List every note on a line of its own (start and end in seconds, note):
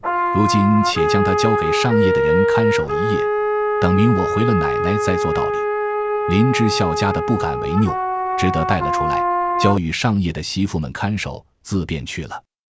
0.04 0.95 F4
0.95 1.89 G#4
1.89 2.84 A#4
2.87 7.85 G#4
7.85 8.80 F#4
8.80 9.75 F4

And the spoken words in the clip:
如今且将他交给上夜的人看守一夜，等明我回了奶奶再做道理。林之孝家的不敢违拗，只得带了出来，交与上夜的媳妇们看守，自便去了。